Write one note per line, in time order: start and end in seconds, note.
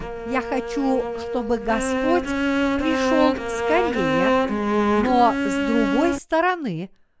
0.00 1.68 A#3
1.68 2.24 C4
2.24 2.80 C#4
2.80 3.36 C4
3.36 3.93 A#3
3.94 4.49 C4
4.49 5.05 G#3
5.06 6.18 C#4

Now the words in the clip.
я хочу, чтобы Господь пришел скорее, но с другой стороны,